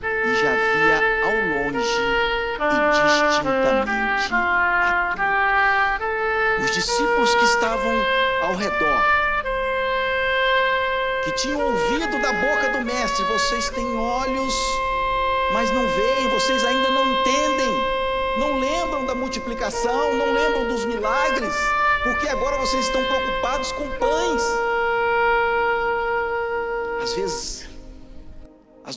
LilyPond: \new Staff \with { instrumentName = "oboe" } { \time 4/4 \tempo 4 = 70 a'2 ais'4 d'4 | c'8 g'8 f'4 g'4 a'4 | ais'4 c''4 d''4 c''4~ | c''4. ais'8 gis'4 cis''4 |
c''1~ | c''2. ais'4~ | ais'8 c''8 d''4 c''2 | ais'1 | }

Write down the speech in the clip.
e já via ao longe e distintamente a todos. Os discípulos que estavam ao redor, que tinham ouvido da boca do Mestre: vocês têm olhos mas não veem, vocês ainda não entendem, não lembram da multiplicação, não lembram dos milagres, porque agora vocês estão preocupados com pães. Às vezes, as